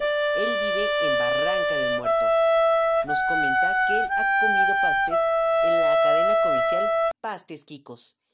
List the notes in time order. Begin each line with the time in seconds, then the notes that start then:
0.00 D5
2.03 E5
3.06 F#5
4.08 G5
5.10 E5